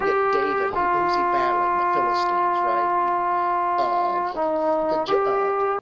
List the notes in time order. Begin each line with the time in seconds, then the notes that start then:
0.00 G4
0.74 F4
4.35 D#4
5.07 G4